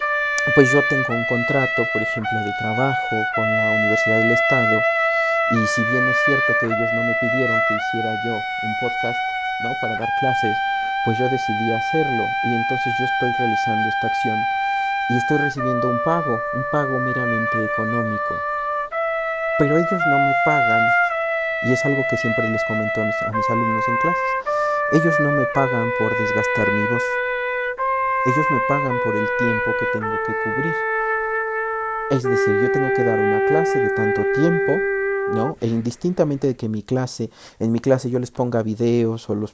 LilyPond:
\new Staff \with { instrumentName = "trumpet" } { \time 4/4 \tempo 4 = 54 d''4 e''4 fis''4 e''4~ | e''4 d''4 e''4 fis''4~ | fis''4 g''2.~ | g''2 d''2~ |
d''4 e''4 f''4 e''4~ | e''4 c''4 d''4 b'4~ | b'4 c''4 b'4 a'4~ | a'4 g'2. | }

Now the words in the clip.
pues yo tengo un contrato, por ejemplo, de trabajo con la Universidad del Estado, y si bien es cierto que ellos no me pidieron que hiciera yo un podcast, ¿no? Para dar clases, pues yo decidí hacerlo y entonces yo estoy realizando esta acción y estoy recibiendo un pago, un pago meramente económico. Pero ellos no me pagan y es algo que siempre les comento a mis, a mis alumnos en clases. Ellos no me pagan por desgastar mi voz. Ellos me pagan por el tiempo que tengo que cubrir. Es decir, yo tengo que dar una clase de tanto tiempo ¿no? E indistintamente de que mi clase, en mi clase yo les ponga videos o los